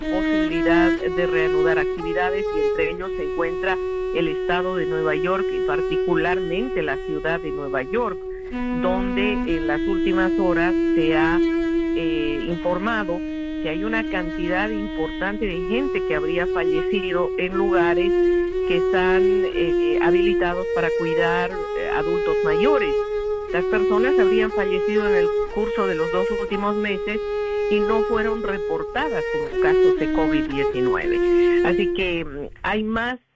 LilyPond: \new Staff \with { instrumentName = "viola" } { \time 4/4 \tempo 4 = 60 dis'8 e'8 fis'4 gis'4 fis'4~ | fis'1~ | fis'8 b4 e'2~ e'8~ | e'8 dis'2. fis'8~ |
fis'4. f'4 fis'4 f'8~ | f'8 ais'4 gis'2 fis'8~ | fis'8 gis'4 ais'4 gis'4.~ | gis'4 ais'8 fis'8 dis'8 gis'16 fis'16 f'4 | }